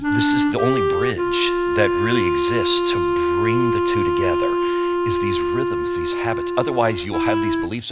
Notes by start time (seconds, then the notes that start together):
0.00 D4
0.55 G4
1.14 F4
7.09 E4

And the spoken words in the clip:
this is the only bridge that really exists to bring the two together is these rhythms, these habits. Otherwise, you'll have these beliefs